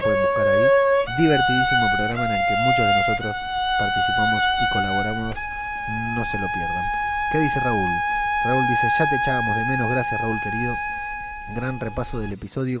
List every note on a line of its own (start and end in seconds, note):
0.00 1.06 C#5
1.06 2.13 F#5
2.15 3.20 F5
3.20 5.34 F#5
5.34 12.31 G#5